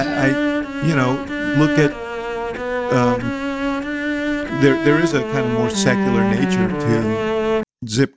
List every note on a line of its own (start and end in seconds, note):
0.02 0.63 D4
0.63 1.27 C#4
1.28 1.91 D4
1.91 2.54 A#3
2.56 3.20 B3
3.21 3.82 C#4
3.82 4.46 D4
4.48 5.10 E4
5.10 5.73 A3
5.73 6.37 G3
6.38 6.70 F#3
6.71 7.02 D3
7.02 7.63 A3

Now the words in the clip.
I you know look at um, there there is a kind of more secular nature to zip